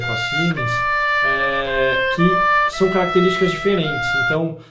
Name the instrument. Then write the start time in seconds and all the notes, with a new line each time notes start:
oboe
0.00 F5
0.55 D5
1.65 C5
2.18 D5
2.71 E5
3.82 F5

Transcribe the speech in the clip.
com a Siemens, é, que são características diferentes. Então,